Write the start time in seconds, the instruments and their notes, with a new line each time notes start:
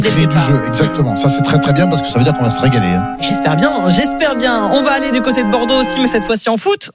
0.00 bassoon C4, clarinet D#4, oboe G#4, flute D#5
1.04 bassoon C#4, clarinet C#4, flute F5
2.09 bassoon G#3, clarinet C4, flute F#5
3.16 bassoon C#4, clarinet C#4, flute F5
4.21 bassoon C4, clarinet D#4, flute D#5
5.24 bassoon G#3, oboe C5, flute G#5
5.82 bassoon F3